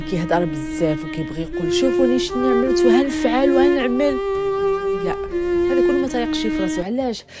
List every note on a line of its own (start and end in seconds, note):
0.00 1.52 D#4
1.52 2.28 F4
2.29 2.66 G4
2.66 3.04 F4
3.06 3.41 D#4
3.41 3.79 F4
3.79 5.30 G4
5.30 6.06 F4
6.07 6.83 D#4